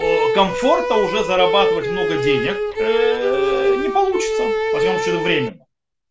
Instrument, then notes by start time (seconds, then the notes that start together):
violin
0.00 A4
0.46 B4
1.37 A4
1.81 G#4
2.75 A4
3.20 G4
4.12 A4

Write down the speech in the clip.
комфорта уже зарабатывать много денег э, не получится, во всяком случае, временно.